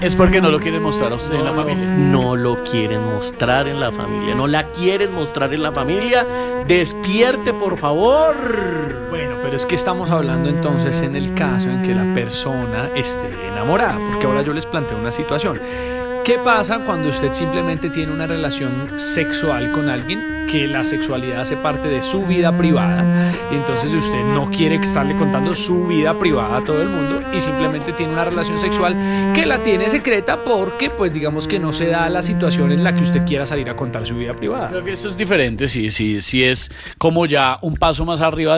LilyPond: \new Staff \with { instrumentName = "cello" } { \time 4/4 \tempo 4 = 54 fis8 gis8 ais8 fis8 b4 ais8 gis8 | ais4 b4 gis4 ais4 | b4 e4 fis4 b4 | ais8 gis8 ais4 b4 c'4 |
cis'4 d'4 dis'4 c'4 | f4 ais8 gis8 g4 gis4 | cis'8 c'8 ais8 gis8 g8 a8 ais4 | dis4 f4 ais,2 | }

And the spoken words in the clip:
Es porque no lo quieren mostrar a usted no en la lo, familia. No lo quieren mostrar en la familia, no la quieren mostrar en la familia. Despierte, por favor. Bueno, pero es que estamos hablando entonces en el caso en que la persona esté enamorada, porque ahora yo les planteo una situación. ¿Qué pasa cuando usted simplemente tiene una relación sexual con alguien que la sexualidad hace parte de su vida privada y entonces usted no quiere estarle contando su vida privada a todo el mundo y simplemente tiene una relación sexual que la tiene secreta porque pues digamos que no se da la situación en la que usted quiera salir a contar su vida privada? Creo que eso es diferente, sí, sí, sí es como ya un paso más arriba